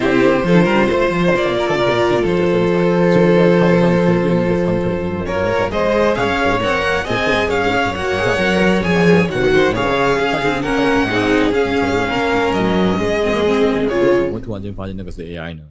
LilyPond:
<<
  \new Staff \with { instrumentName = "violin" } { \time 4/4 \tempo 4 = 134 c''2. d''4~ | d''4 c''2.~ | c''2.~ c''8. cis''16~ | cis''8. dis''4 f''4 fis''4 gis''16~ |
gis''8. f''4 fis''2 gis''16~ | gis''8. fis''4 f''2 fis''16~ | fis''4.~ fis''16 f''2~ f''16 | dis''2. cis''4 | }
  \new Staff \with { instrumentName = "violin" } { \time 4/4 g'4 a'8 ais'8 c''4. ais'16 a'16 | ais'4 a'2.~ | a'2.~ a'8. ais'16~ | ais'8. c''4 cis''2 dis''16~ |
dis''8. cis''2.~ cis''16~ | cis''4~ cis''16 c''8 cis''4 gis'4 ais'16~ | ais'8. gis'2~ gis'16 ais'4~ | ais'4 gis'2. | }
  \new Staff \with { instrumentName = "viola" } { \time 4/4 e'4 f'2.~ | f'1~ | f'1~ | f'8. gis'2 ais'4 gis'16~ |
gis'4.~ gis'16 fis'8 gis'8 ais'4 gis'16~ | gis'8. fis'4 gis'2 cis'16~ | cis'8. dis'4 cis'2~ cis'16~ | cis'4. c'16 ais16 c'4 f'4 | }
  \new Staff \with { instrumentName = "cello" } { \time 4/4 c'4 f8 g8 a8 f8 ais4 | ais,4 f2.~ | f2.~ f8. ais16~ | ais8. gis4 cis'4 c'8 ais8 c'16~ |
c'8. cis'4 ais4 fis4 f16~ | f8. dis4 cis4 cis'8 c'8 ais16~ | ais8. c'4 cis'4~ cis'16 ais4 | fis4 gis2 cis4 | }
>>